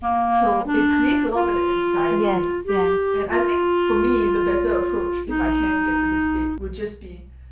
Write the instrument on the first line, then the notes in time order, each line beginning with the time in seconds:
clarinet
0.02 A#3
0.65 D4
1.33 F4
2.64 G4
3.29 F4
5.27 D#4